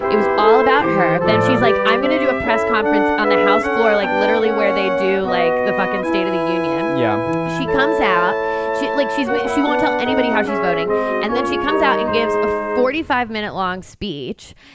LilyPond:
<<
  \new Staff \with { instrumentName = "trumpet" } { \time 4/4 \tempo 4 = 149 c''2. d''4~ | d''4 e''2 fis''4 | e''4 fis''4 g''4 fis''4~ | fis''4 dis''2 gis''4~ |
gis''2. a''4~ | a''2. fis''4~ | fis''2 e''4 dis''4 | cis''2 c''2 | }
  \new Staff \with { instrumentName = "horn" } { \time 4/4 g'4 a'8 b'8 c''2 | b'4 c''4 a'2 | gis'4 a'4 b'4 cis''4~ | cis''4 b'2.~ |
b'2. cis''4~ | cis''1 | b'4 a'8 gis'2 fis'8 | f'4 ais'4 gis'2 | }
  \new Staff \with { instrumentName = "trombone" } { \time 4/4 e'2 g'4 a'4 | g'2 e'4 d'4 | b4 cis'4 d'4 cis'4~ | cis'4 fis'2 e'4~ |
e'1~ | e'2. fis'8 e'8 | d'4 dis'4 cis'4 c'4 | cis'4 dis'2. | }
  \new Staff \with { instrumentName = "tuba" } { \time 4/4 c'8 b8 a4 e4 f4 | g4 c'4 cis'4 d'4~ | d'4 cis'4 b4 ais4~ | ais4 b2 e'4~ |
e'2 e4 a4~ | a2. ais4 | b4 c'4 cis'4 gis4 | ais8 gis8 g4 gis2 | }
>>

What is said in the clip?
It was all about her. Then she's uh-huh. like, I'm gonna do a press conference on the House floor, like literally where they do like the fucking State of the Union. Yeah. she comes out. She like she's she won't tell anybody how she's voting. And then she comes out and gives a 45 minute long speech.